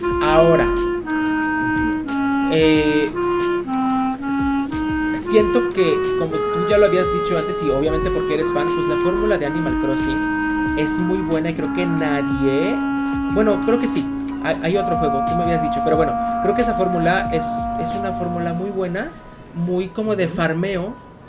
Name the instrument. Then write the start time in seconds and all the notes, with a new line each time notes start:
clarinet
0.00 F4
1.02 D#4
2.04 C#4
2.58 D#4
3.12 F4
3.64 C4
4.18 C#4
4.67 D#4
5.22 F4
5.73 F#4
6.29 G#4
7.85 F#4
8.38 F4
9.41 D#4
11.55 C#4
14.69 A#3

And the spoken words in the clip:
Ahora, eh, siento que, como tú ya lo habías dicho antes, y obviamente porque eres fan, pues la fórmula de Animal Crossing es muy buena y creo que nadie. Bueno, creo que sí. Hay, otro juego, tú me habías dicho. Pero bueno, creo que esa fórmula es, es una fórmula muy buena, muy como de farmeo,